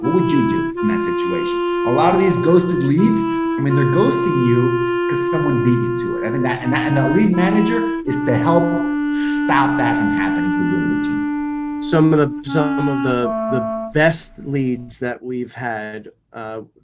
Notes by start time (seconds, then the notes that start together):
0.00 E4
0.74 F4
2.94 E4
3.66 F4
6.59 D#4
7.29 E4
8.03 D4
12.43 C#4
13.19 A3